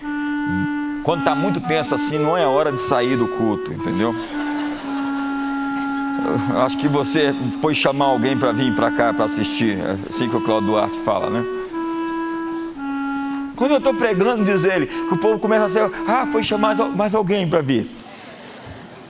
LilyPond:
\new Staff \with { instrumentName = "clarinet" } { \time 4/4 \tempo 4 = 113 d'2 cis'4 b8 d'8 | a'8 g'8 fis'2 e'4 | d'4 cis'2.~ | cis'2. d'4~ |
d'2. e'4~ | e'4 fis'4 e'2 | cis'4. d'8 e'8 fis'16 g'16 fis'4 | e'4 fis'4 e'8 d'8 cis'4 | }